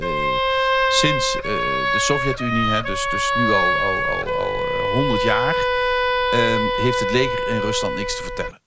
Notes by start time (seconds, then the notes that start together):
0.01 C5
1.42 C#5
2.37 D#5
2.83 C#5
4.25 B4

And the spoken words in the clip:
Uh, sinds uh, de Sovjet-Unie, dus, dus nu al, al, al, al 100 eh, jaar, uh, heeft het leger in Rusland niks te vertellen.